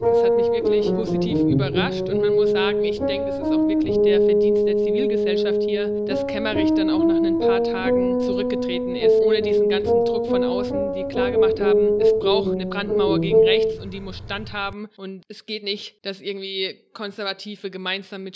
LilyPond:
\new Staff \with { instrumentName = "tuba" } { \time 4/4 \tempo 4 = 140 ais4. gis8 fis8 f8 dis8 cis8 | fis4 gis2 cis'4 | dis'4 gis2.~ | gis2~ gis16 cis'4 dis'8.~ |
dis'16 e'4 ais4 b4.~ b16~ | b4 a4 gis4 ais4 | b4 cis'4 b8 a8 gis4 | a8 g8 fis4 gis8 e8 a4 | }